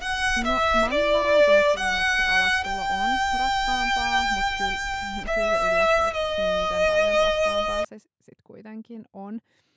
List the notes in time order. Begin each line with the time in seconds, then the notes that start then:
0.00 F#5
0.44 E5
0.91 D5
1.76 F#5
2.63 G5
5.27 E5
6.13 D#5